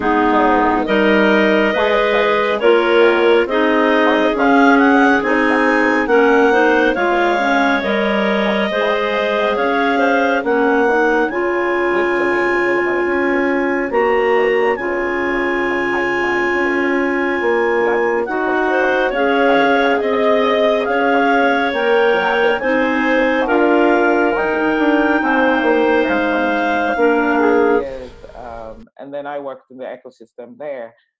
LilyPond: <<
  \new Staff \with { instrumentName = "clarinet" } { \time 4/4 \tempo 4 = 69 gis'4 dis''2 cis''4 | dis''4 f''8 fis''8 gis''4 fis''4 | f''4 dis''2 f''4 | fis''4 gis''2. |
ais''4 gis''2.~ | gis''4 fis''4 f''4 dis''4 | f''4 g''4 gis''4 f''4 | g''2 f''2 | }
  \new Staff \with { instrumentName = "clarinet" } { \time 4/4 dis'4 ais'4 b'4 ais'4 | gis'2. ais'8 c''8 | cis''2 c''4 cis''8 c''8 | cis''1~ |
cis''1~ | cis''4. c''8 cis''4 dis''4 | cis''2 c''4 ais'4~ | ais'4 c''2 ais'8 gis'8 | }
  \new Staff \with { instrumentName = "clarinet" } { \time 4/4 b4 dis'4 gis'4 f'4 | dis'4 cis'4 dis'4 cis'8 dis'8 | f'8 cis'8 ais'4 gis'2 | cis'8 dis'8 f'2. |
fis'4 f'2.~ | f'4 fis'4 gis'2~ | gis'4 ais'4 dis'4 f'4 | dis'2. d'4 | }
  \new Staff \with { instrumentName = "bassoon" } { \time 4/4 gis4 g4 gis4 ais4 | c'4 cis'4 c'4 ais4 | gis4 g4 gis4 cis'4 | ais4 cis2 cis'4 |
ais4 cis2 cis'4 | ais4 dis'4 cis'4 c'4 | cis'4 ais4 c'4 d'4 | dis'8 d'8 c'8 ais8 gis4 ais4 | }
>>